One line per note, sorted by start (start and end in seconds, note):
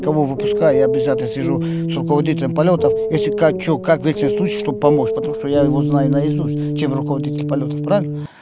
0.00 0.34 F#3
0.36 0.70 G#3
0.70 1.39 A3
1.39 2.77 E3
2.77 3.12 A3
3.12 3.46 G#3
3.47 4.13 F#3
4.13 4.81 G#3
4.81 5.50 A3
5.53 8.26 D3